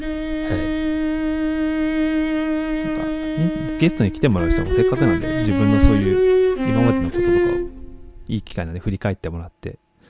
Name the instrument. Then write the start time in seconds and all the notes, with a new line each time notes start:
viola
0.00 D#4
4.38 E4
4.66 F#4
4.95 E4
5.21 D#4
5.48 C#4
6.01 F#4
6.56 C4
7.13 F4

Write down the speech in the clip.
はい。なんか、ゲストに来てもらう人もせっかくなんで、自分のそういう今までのこととかを、いい機会なんで振り返ってもらって、